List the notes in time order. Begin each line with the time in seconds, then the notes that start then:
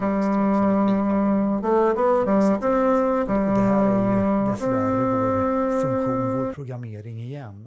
0.00 G3
1.62 A3
1.95 B3
2.25 G3
2.60 C4
3.27 G3
4.58 C4